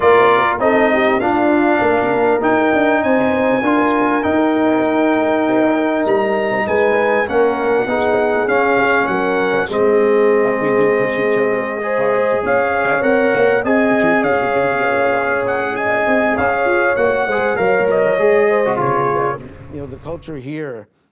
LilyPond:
<<
  \new Staff \with { instrumentName = "trumpet" } { \time 4/4 \tempo 4 = 99 d''4 dis''4 f''2 | g''4 gis''2 g''4~ | g''2 ais''4 gis''4 | fis''2 f''4 fis''4 |
dis''1~ | dis''8 f''4 fis''4 gis''4 f''8~ | f''4. fis''8 gis''4 f''4 | fis''4 f''8 dis''4. cis''4 | }
  \new Staff \with { instrumentName = "horn" } { \time 4/4 ais'4 a'8 g'8 f'4 ais'4~ | ais'4 c''4 ais'2~ | ais'2. b'4 | ais'4 gis'2 ais'4 |
gis'2.~ gis'8 c''8~ | c''8 cis''2 dis''4 cis''8~ | cis''2 dis''4 cis''4~ | cis''8 c''8 cis''4. c''8 gis'4 | }
  \new Staff \with { instrumentName = "trombone" } { \time 4/4 f'4 dis'4 d'2 | dis'2 f'4 dis'4~ | dis'1 | cis'4 dis'4 cis'2 |
c'2.~ c'8 gis'8~ | gis'4. ais'4 gis'4.~ | gis'1 | fis'8 gis'8 ais'4 gis'8. fis'16 f'4 | }
  \new Staff \with { instrumentName = "tuba" } { \time 4/4 ais4 c'4 d'4 ais4 | dis'8 d'8 c'4 d'4 dis'4~ | dis'2 g4 gis4 | ais4 b4 cis'4 fis4 |
gis1~ | gis8 cis'4 c'8 ais8 c'4 cis'8~ | cis'2~ cis'8 c'8 cis'8 f'8 | ais8 gis8 fis4 gis4 cis4 | }
>>